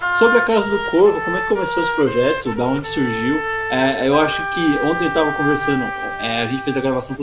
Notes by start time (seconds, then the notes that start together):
0.00 F4
0.51 A#4
1.04 A4
1.54 A#4
2.05 C5
2.45 A4
2.55 A#4
2.82 A4
4.10 G4